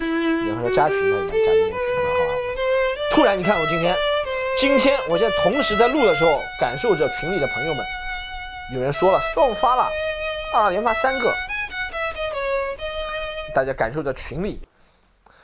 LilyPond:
\new Staff \with { instrumentName = "violin" } { \time 4/4 \tempo 4 = 141 e'4. fis'8 g'4 a'4 | b'2 c''4 d''4 | e''4 d''4 c''2 | d''4 e''4 f''4 fis''4~ |
fis''1~ | fis''4 e''4 dis''2~ | dis''4. e''8 fis''4 gis''8 fis''8 | e''8 dis''8 cis''4 dis''2 | }